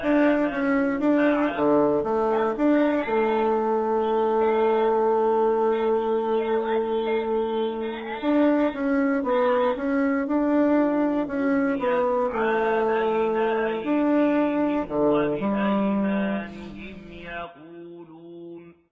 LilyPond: \new Staff \with { instrumentName = "bassoon" } { \time 4/4 \tempo 4 = 117 d'4 cis'4 d'4 d4 | a4 d'4 a2~ | a1~ | a1 |
d'4 cis'4 b4 cis'4 | d'2 cis'4 b4 | a2. d'4~ | d'4 d4 g2 | }